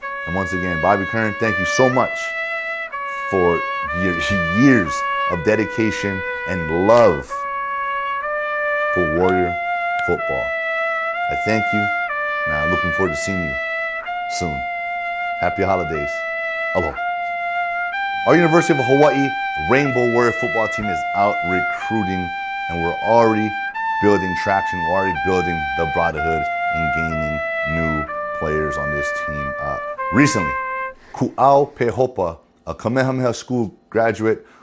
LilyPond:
\new Staff \with { instrumentName = "trumpet" } { \time 4/4 \tempo 4 = 62 cis''4. d''8 e''4 cis''4 | d''4 cis''8 b'2 cis''8~ | cis''8 d''4 f''4 e''4 f''8~ | f''8 d''4 e''4 f''4.~ |
f''8 e''4 f''4 g''4.~ | g''8 e''4 f''4 g''4.~ | g''8 a''4. g''4 f''4 | e''4 d''2 c''4 | }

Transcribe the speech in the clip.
And once again, Bobby Curran, thank you so much for years of dedication and love for Warrior football. I thank you. Now, looking forward to seeing you soon. Happy holidays. Aloha. Our University of Hawaii Rainbow Warrior football team is out recruiting, and we're already building traction. We're already building the brotherhood and gaining new players on this team. Uh, recently, Kuao Peihopa a Kamehameha School graduate